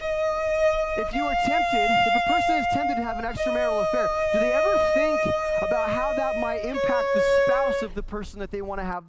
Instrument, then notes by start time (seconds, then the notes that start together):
violin
0.00 D#5
1.12 F5
3.36 D#5
6.74 C#5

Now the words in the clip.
If you are tempted, if a person is tempted to have an extramarital affair, do they ever think about how that might impact the spouse of the person that they want to have